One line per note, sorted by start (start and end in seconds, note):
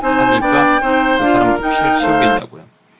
0.00 0.40 C4
0.00 0.40 D#4
0.00 0.41 C5
0.00 0.40 G#5
0.40 0.80 B3
0.40 0.80 D4
0.40 0.81 D5
0.40 1.17 G5
0.81 1.19 C4
0.81 1.21 D#4
0.81 1.41 C5
1.17 1.59 D4
1.17 1.59 F4
1.17 1.57 F5
1.43 2.01 A#4
1.59 2.39 D#4
1.59 2.01 D#4
1.59 1.98 G5
1.98 2.39 A3
1.98 2.39 C5
1.98 2.38 F5